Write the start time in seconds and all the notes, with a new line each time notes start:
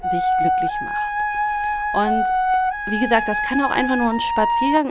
0.00 F#5
0.68 G#5
2.04 F#5
2.70 G#5
4.09 A#5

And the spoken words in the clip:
dich glücklich macht. Und wie gesagt, das kann auch einfach nur ein Spaziergang